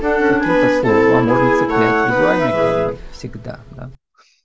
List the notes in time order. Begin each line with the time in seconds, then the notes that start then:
0.00 D4 A4 F#5
0.18 C#4
0.39 B4 G#5
0.46 B3
0.82 C4 E4 A4 A5
1.24 B3 G#4 G#5
1.67 A3 C#5 F#5
2.07 B3 D#4 B4
2.38 E5
2.51 E3 G#4